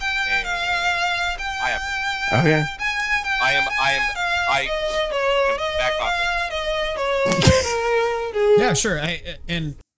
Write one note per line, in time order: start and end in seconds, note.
0.00 0.44 G5
0.44 1.37 F5
1.38 2.78 G5
2.79 3.23 G#5
3.23 3.69 G5
3.69 4.15 G#5
4.15 4.61 F5
4.65 5.11 D#5
5.11 5.58 C#5
5.58 6.03 D#5
6.03 6.50 F5
6.50 6.96 D#5
6.96 7.43 C#5
7.43 7.63 C5
7.63 8.32 A#4
8.32 8.79 G#4